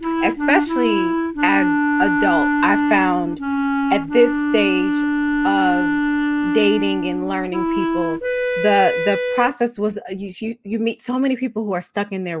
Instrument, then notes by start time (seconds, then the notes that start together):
clarinet
0.00 E4
0.36 D4
0.66 E4
1.33 D4
3.37 C#4
4.07 D4
7.50 E4
8.20 B4